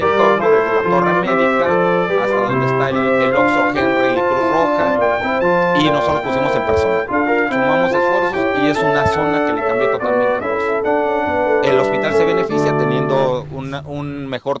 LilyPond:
<<
  \new Staff \with { instrumentName = "trumpet" } { \time 4/4 \tempo 4 = 144 d''4 c''4. d''8 e''4 | d''2 c''4 e''4 | f''4 g''4 a''2 | g''4 a''4 g''2~ |
g''4 f''4 g''4 a''4 | g''4 a''4 fis''4 e''4 | d''4 e''4 fis''2 | e''2 d''2 | }
  \new Staff \with { instrumentName = "horn" } { \time 4/4 ais'4 a'4. b'8 c''4~ | c''4 b'4 g'4 c''4~ | c''8 b'8 c''2 d''4~ | d''8 c''4. d''4 c''4 |
cis''4 a'8 f'8 c''2 | cis''8 d''8 e''4 d''4 cis''4 | b'4 a'2 b'4~ | b'4 a'8 g'8 fis'2 | }
  \new Staff \with { instrumentName = "trombone" } { \time 4/4 g'8 f'8 e'4 f'4 g'4 | a'4 g'8 f'8 e'4 g'4 | f'4 g'4 f'2~ | f'8 e'8 f'2 e'4~ |
e'4 f'8 ais'8 e'4 f'4 | g'4 a'2~ a'8 g'8 | fis'4 e'4 d'2~ | d'4 cis'4 a2 | }
  \new Staff \with { instrumentName = "tuba" } { \time 4/4 g4 a4 f4 c'4 | f4 g4 c4 c'4 | d'4 e'4 f'8 e'8 d'8 c'8 | ais8 c'8 f4 ais4 c'8 ais8 |
a4 d'4 c'4 f'4 | e'8 d'8 cis'4 d'4 a4 | b4 cis'4 d'8 cis'8 b8 a8 | g4 a4 d2 | }
>>